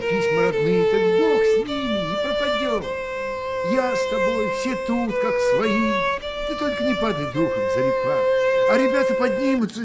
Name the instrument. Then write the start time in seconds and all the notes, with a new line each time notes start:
violin
0.00 A#4
0.51 A4
1.67 D5
2.81 C5
5.09 B4
5.62 C#5
6.21 D5
7.34 C5